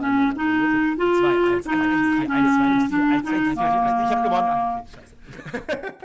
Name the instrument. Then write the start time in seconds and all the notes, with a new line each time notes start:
clarinet
0.00 C#4
0.35 D#4
0.96 F4
1.65 D#4
2.26 C#4
2.89 D4
3.23 D#4
3.55 A#3